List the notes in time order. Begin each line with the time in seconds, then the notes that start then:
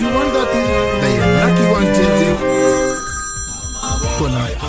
0.00 C4 G4 C5 D#5
0.30 A#3
0.59 G#3 G#4
0.90 G3
1.16 F3 D5 F5
1.45 C5 D#5
1.77 G3 D4 B4 D5
2.10 D#4
2.23 F4
2.36 C3 D#4 G4 C5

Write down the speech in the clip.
you want dati, da ye naki wan jen jen kona